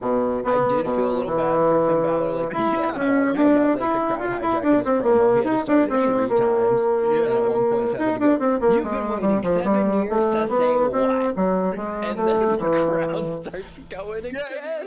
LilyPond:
\new Staff \with { instrumentName = "bassoon" } { \time 4/4 \tempo 4 = 143 b,4 b4 b,4 e4~ | e2 e'4 cis'4 | d'4 e'4 f'8 e'8 d'8 c'8 | ais4 dis'8 d'8 c'4 ais4~ |
ais2. dis'8 d'8 | c'8 ais8 gis4 g8 f8 g4 | a4 b4 c'4 fis4 | gis4 a4 e2 | }